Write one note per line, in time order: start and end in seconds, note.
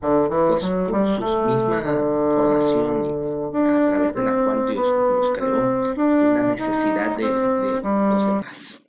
0.02 0.29 D3
0.29 0.60 E3
0.61 0.91 F#3
0.91 1.19 G3
1.19 1.81 A3
1.83 3.52 D3
3.52 4.13 D4
4.14 4.74 C4
4.74 5.36 B3
5.39 5.96 C4
5.96 6.57 D4
6.58 7.19 D#4
7.21 7.82 C4
7.82 8.42 G3